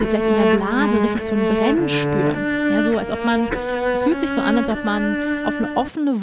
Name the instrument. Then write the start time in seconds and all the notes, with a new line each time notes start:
cello
0.03 A3
0.58 G#3
1.18 A3
1.77 D3
2.34 D4
2.94 A#3
3.54 B3
4.12 C#4
4.72 D4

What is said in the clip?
wir vielleicht in der Blase richtig so ein Brennen spüren. Ja, so als ob man, das fühlt sich so an, als ob man auf eine offene